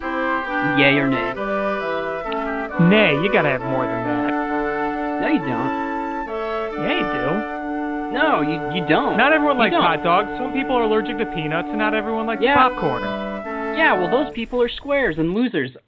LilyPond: <<
  \new Staff \with { instrumentName = "flute" } { \time 4/4 \tempo 4 = 134 c''4 g''4 e''4 d''4 | e''2 d''2 | e''4 fis''2. | a''2 e''4 fis''4~ |
fis''1~ | fis''1~ | fis''1~ | fis''4 e''2 fis''4 | }
  \new Staff \with { instrumentName = "oboe" } { \time 4/4 g'2~ g'8 a'8 b'4~ | b'4 a'8 g'8 fis'4 b'4 | a'1~ | a'2 cis''4 d''4~ |
d''4 a'2.~ | a'1~ | a'1 | b'2 a'2 | }
  \new Staff \with { instrumentName = "clarinet" } { \time 4/4 e'4 d'4 e'8 f'8 g'4~ | g'4 cis'4 d'4 fis'4 | e'4 d'2. | e'2 a'2~ |
a'4 d'2.~ | d'1~ | d'1~ | d'2 cis'4 a4 | }
  \new Staff \with { instrumentName = "bassoon" } { \time 4/4 c'4 b4 c'4 g4 | e4 a4 b2 | cis'4 d'4 d4 d'4 | cis'2 a4 d'4~ |
d'2 d2~ | d1~ | d2 d'4. cis'8 | b8 a8 g4 a4 d4 | }
>>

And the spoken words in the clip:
Yay or nay? Nay, you got to have more than that. No, you don't. Yeah, you do. No, you you don't. Not everyone likes hot dogs. Some people are allergic to peanuts, and not everyone likes Yeah. popcorn. Yeah, well, those people are squares and losers.